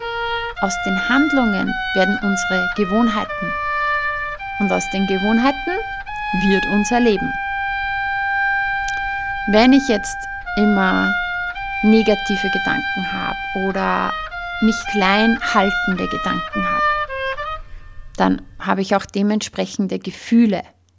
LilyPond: \new Staff \with { instrumentName = "oboe" } { \time 4/4 \tempo 4 = 109 ais'4 f''2 fis''4 | f''4 dis''4 d''2 | g''2. gis''4~ | gis''4 g''2.~ |
g''2. f''4~ | f''4 g''2.~ | g''4 dis''4 f''4 g''4 | f''4 dis''4 d''4 c''8 d''16 dis''16 | }